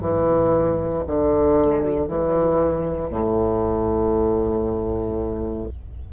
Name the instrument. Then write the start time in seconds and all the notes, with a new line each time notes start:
bassoon
0.00 E3
1.06 D3
2.07 E3
3.09 A2